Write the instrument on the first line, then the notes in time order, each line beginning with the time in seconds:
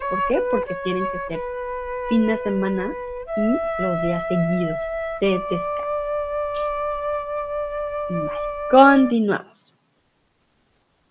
flute
0.00 C#5
0.32 B4
0.66 C#5
1.32 B4
3.26 E5
5.21 D5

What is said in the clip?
¿Por qué? Porque tienen que ser fin de semana y los días seguidos de descanso. Vale, continuamos.